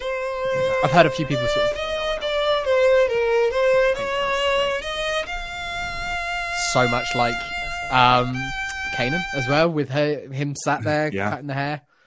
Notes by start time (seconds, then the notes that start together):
0.00 C5
1.30 D5
1.75 D#5
2.21 D5
2.64 C5
3.08 A#4
3.50 C5
3.94 C#5
4.81 D#5
5.26 F5
8.33 G5